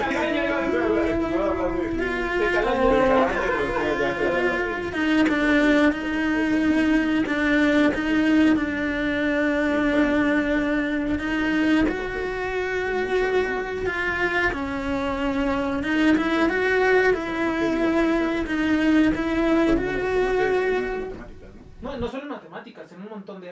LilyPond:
\new Staff \with { instrumentName = "cello" } { \time 4/4 \tempo 4 = 91 e'2. f'4 | c'4 f'2~ f'8 dis'8 | d'4 dis'2 d'4 | dis'4 d'2.~ |
d'4 dis'4 fis'2~ | fis'4 f'4 cis'2 | dis'8 e'8 fis'4 e'2 | dis'4 e'4 fis'2 | }